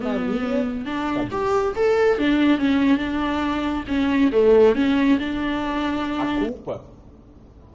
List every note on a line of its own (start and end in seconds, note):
0.00 0.85 B3
0.85 1.29 D4
1.31 1.74 G4
1.75 2.18 A4
2.18 2.58 D4
2.58 2.97 C#4
2.97 3.84 D4
3.87 4.30 C#4
4.32 4.75 A3
4.75 5.18 C#4
5.19 6.48 D4